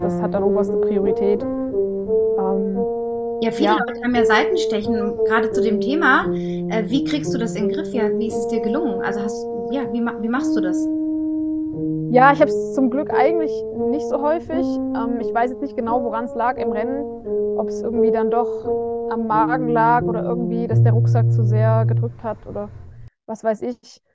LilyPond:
\new Staff \with { instrumentName = "tuba" } { \time 4/4 \tempo 4 = 87 f8 g8 gis8 ais8 c'8 g8 a4 | ais2 a4 ais8 a8 | g4 f4 dis8 f8 g8 gis8 | ais2. dis'4~ |
dis'4 dis4 gis4 a4 | ais4 c'4 gis4 cis'4 | ais4 gis4 a4 ais4 | dis4 f4 ais,2 | }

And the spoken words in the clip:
Das hat dann oberste Priorität. Ähm, ja, viele ja. Leute haben ja Seitenstechen, gerade zu dem Thema. Äh, wie kriegst du das in den Griff? Ja, wie ist es dir gelungen? Also hast, ja, wie, wie machst du das? Ja, ich habe es zum Glück eigentlich nicht so häufig. Ähm, ich weiß jetzt nicht genau, woran es lag im Rennen, ob es irgendwie dann doch am Magen lag oder irgendwie, dass der Rucksack zu sehr gedrückt hat oder was weiß ich.